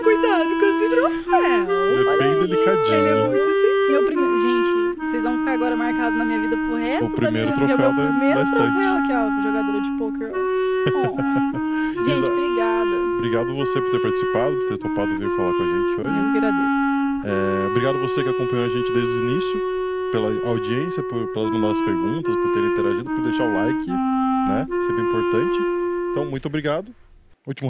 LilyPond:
\new Staff \with { instrumentName = "clarinet" } { \time 4/4 \tempo 4 = 73 e'4. f'8 g'4 a'4 | g'4 f'4 dis'2~ | dis'4 cis'2.~ | cis'8 fis'4 cis'8 dis'8 f'4.~ |
f'8 fis'4. dis'8 f'4 cis'8~ | cis'4 fis'2.~ | fis'2 e'4 f'4 | dis'4 c'4 f'2 | }